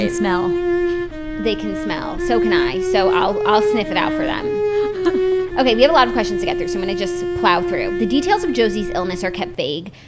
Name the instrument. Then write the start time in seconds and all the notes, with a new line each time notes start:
viola
0.00 F4
1.10 D#4
2.18 F4
2.71 F#4
3.30 G#4
3.81 D#4
4.38 G#4
4.93 F#4
5.48 F4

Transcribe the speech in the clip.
can smell. They can smell. So can I. So I'll I'll sniff it out for them. okay, we have a lot of questions to get through, so I'm going to just plow through. The details of Josie's illness are kept vague